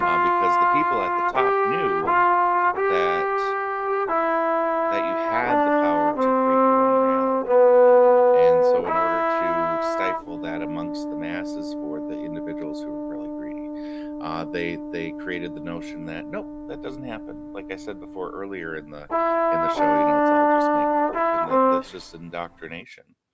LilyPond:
\new Staff \with { instrumentName = "trombone" } { \time 4/4 \tempo 4 = 88 f'2 g'4 f'4 | g'2 e'2 | d'4 c'2 b4~ | b4 e'2 d'4~ |
d'1~ | d'1~ | d'1 | e'4 d'2 e'8 c'8 | }